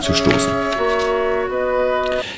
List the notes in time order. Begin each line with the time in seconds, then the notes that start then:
0.00 C#4 G#4 C#5 E5
0.74 A#3 F#4
1.48 B3 B4 D#5